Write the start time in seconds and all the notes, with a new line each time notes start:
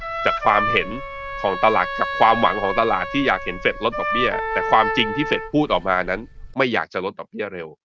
0.00 E5
0.41 D5
0.79 C#5
3.91 D5
4.30 A4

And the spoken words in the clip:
จากความเห็นของตลาดกับความหวังของตลาดที่อยากเห็นเฟดลดดอกเบี้ย แต่ความจริงที่เฟดพูดออกมานั้นไม่อยากจะลดดอกเบี้ยเร็ว